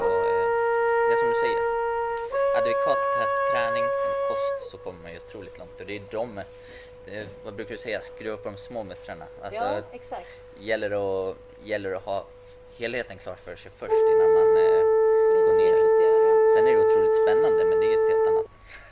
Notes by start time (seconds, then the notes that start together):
0.00 A#4
2.31 C#5
4.61 B4
13.88 A4